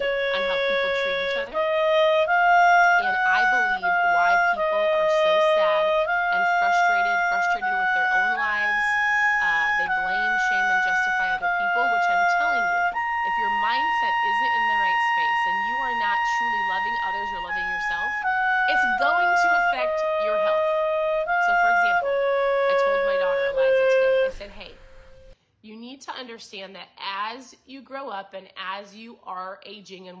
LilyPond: \new Staff \with { instrumentName = "clarinet" } { \time 4/4 \tempo 4 = 79 cis''2 dis''4 f''4 | fis''4 f''4 dis''2 | f''2 fis''4 gis''4~ | gis''4 fis''2 f''4~ |
f''4 ais''2.~ | ais''2. gis''4 | fis''4 f''4 dis''2 | f''4 cis''2 c''4 | }